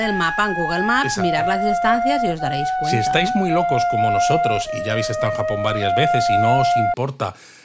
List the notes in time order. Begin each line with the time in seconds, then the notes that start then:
0.00 G#5
1.19 F5
2.37 F#5
3.48 F5
4.64 D#5
5.79 F5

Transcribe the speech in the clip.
el mapa en Google Maps, Exacto. mirad las distancias y os daréis cuenta. Si estáis ¿no? muy locos como nosotros y ya habéis estado en Japón varias veces y no os importa